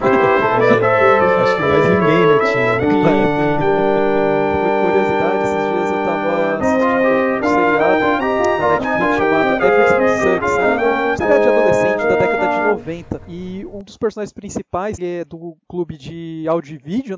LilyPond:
<<
  \new Staff \with { instrumentName = "trumpet" } { \time 4/4 \tempo 4 = 150 c''4. d''8 e''4 d''4~ | d''4 cis''4 e''4 fis''4~ | fis''4 g''2.~ | g''1~ |
g''8 dis''2 f''4 g''8~ | g''8 ais''4. gis''4 g''4 | f''4 dis''4 f''4 g''4 | gis''2 f''2 | }
  \new Staff \with { instrumentName = "horn" } { \time 4/4 g'4 a'8 b'8 c''2 | b'4 a'2.~ | a'4 ais'2.~ | ais'2.~ ais'8 b'8~ |
b'8 c''2 ais'4.~ | ais'8 dis''4 d''8 dis''8 ais'4 dis''8 | c''4. ais'8 gis'4 ais'4 | c''2 ais'4. gis'8 | }
  \new Staff \with { instrumentName = "trombone" } { \time 4/4 e'2 a'2 | e'2. d'4~ | d'1~ | d'1~ |
d'8 dis'8 f'8 g'4 f'4 dis'8 | f'8 g'4 f'8 dis'8 f'8 g'4 | gis'4. g'8 f'8 dis'8 cis'4 | dis'2. d'4 | }
  \new Staff \with { instrumentName = "tuba" } { \time 4/4 c'8 b8 a4. g8 fis4 | gis4 a4 cis'4 d'4 | d4 g2.~ | g1~ |
g8 c'2 d'4 dis'8 | d'8 c'8 f'8 ais8 c'8 d'8 dis'8 c'8 | gis8 ais8 c'4 cis'8 c'8 ais4 | gis2 ais2 | }
>>